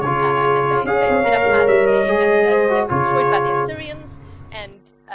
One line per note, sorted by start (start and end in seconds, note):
0.00 0.82 C#3
0.00 0.87 F4
0.00 0.85 G#4
0.00 0.82 C#5
0.84 1.05 C#4
0.84 1.23 G#4
0.84 2.48 C#5
0.84 1.67 F5
1.09 1.23 C4
1.23 1.44 A#3
1.23 2.05 A#4
1.46 1.67 G#3
1.67 2.07 G3
1.67 1.86 E5
1.86 2.88 D#5
2.07 2.88 G#3
2.07 2.69 G#4
2.48 2.89 C5
2.69 2.89 F#4
2.89 3.72 C#3
2.89 3.70 F4
2.89 3.73 G#4
2.89 3.70 C#5